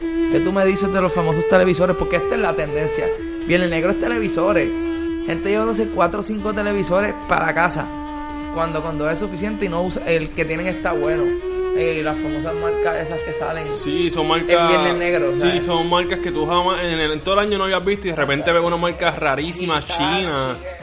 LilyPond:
\new Staff \with { instrumentName = "viola" } { \time 4/4 \tempo 4 = 113 e'4 g'4 a'4 g'4~ | g'4 a'4 e'2~ | e'1 | d'1~ |
d'2.~ d'8 dis'8~ | dis'8 f'4 fis'4 dis'4 gis'8~ | gis'8 ais'4 gis'8 fis'8 f'4.~ | f'1 | }